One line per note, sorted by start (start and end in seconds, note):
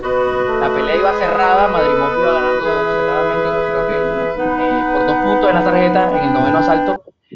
0.00 0.45 B3
0.00 0.87 F#4
0.00 6.96 B4
0.00 2.62 D#5
0.46 0.89 A3
0.88 1.76 G#3
0.88 1.72 G#4
1.72 2.63 B3
1.72 2.16 A4
2.19 2.62 F#4
2.62 4.35 E3
2.62 4.36 G#4
2.62 4.36 E5
4.35 6.96 B3
4.35 6.08 D#4
4.35 6.10 F#5
6.08 6.95 D4
6.08 6.96 G5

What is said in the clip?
La pelea iba cerrada, Madrimov iba ganando cerradamente, creo que eh, por dos puntos en la tarjeta, en el noveno asalto,